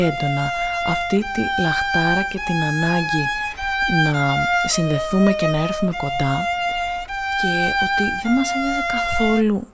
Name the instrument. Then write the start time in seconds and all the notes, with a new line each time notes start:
violin
0.00 F5
1.21 G5
2.36 G#5
3.57 G5
4.13 F5
4.71 D#5
5.92 F5
7.07 G5
8.24 F5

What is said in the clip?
έντονα αυτή τη λαχτάρα και την ανάγκη να συνδεθούμε και να έρθουμε κοντά και ότι δεν μας ένοιαζε καθόλου